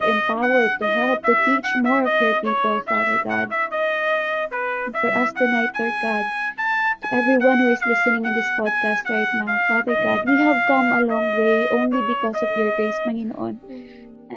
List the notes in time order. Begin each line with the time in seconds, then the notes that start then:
0.00 D#5
0.41 F#5
0.80 D#5
1.23 E5
1.63 F#5
1.84 E5
2.04 D#5
2.44 C#5
2.86 E5
3.28 F#5
3.50 E5
3.70 D#5
4.51 B4
4.93 E5
5.35 F#5
5.73 G#5
6.57 A5
7.02 G#5
7.39 F#5
7.80 F5
8.23 F#5
8.64 G#5
9.04 F#5
9.46 F5
9.87 D#5
10.26 F5
11.09 D#5
11.91 C#5
12.33 D#5